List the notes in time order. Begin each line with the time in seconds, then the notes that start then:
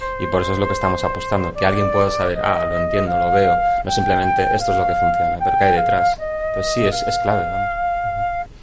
0.00 C5
1.54 D5
2.33 D#5
3.06 F5
3.86 G5
4.59 F5
5.39 G5
5.76 F5
6.17 D#5
6.91 F5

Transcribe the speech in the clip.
Y por eso es lo que estamos apostando. Que alguien pueda saber, ah, lo entiendo, lo veo. No simplemente esto es lo que funciona, pero ¿qué hay detrás? Entonces, sí, es, clave, vamos.